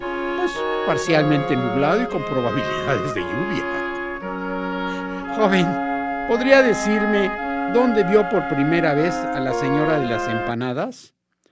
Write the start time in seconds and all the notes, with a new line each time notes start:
0.00 C#3 F4 C#5 G#5
0.53 D#3 F#4
1.04 F3 G#4 F5
1.55 F#3
2.08 G#3 C5 D#5
2.61 F#4
3.13 C#3 F4 G#4 C#5
4.20 F#3 C#4 A#4
5.23 C#3 G#4 F5
6.30 G#3 C4 D#5
7.36 C#4 F5
8.94 C4 D#4
9.46 A#3 F4 C#5
10.00 G#3 C5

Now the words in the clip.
Pues parcialmente nublado y con probabilidades de lluvia. Joven, ¿podría decirme dónde vio por primera vez a la señora de las empanadas?